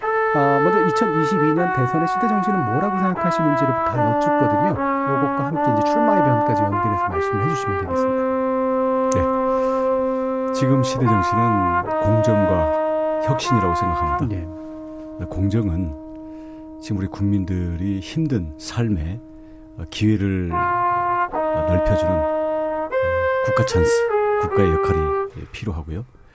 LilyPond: \new Staff \with { instrumentName = "trombone" } { \time 4/4 \tempo 4 = 76 a'2 fis'2 | e'4 d'4 cis'4 d'4~ | d'8 f'8 g'4 c'2~ | c'2 f'4 dis'4~ |
dis'4 f'4 dis'2~ | dis'1~ | dis'2 f'4 dis'4~ | dis'4 c''4 ais'8 gis'8 g'4 | }